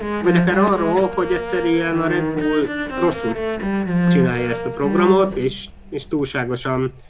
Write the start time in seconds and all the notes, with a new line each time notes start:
0.00 G#3
0.24 F3
0.51 G3
0.72 G#3
0.99 A#3
1.90 D#3
2.40 D#4
2.67 D4
2.90 C4
3.12 A#3
3.35 A3
3.62 G3
3.86 F3
4.30 A#3
4.82 G3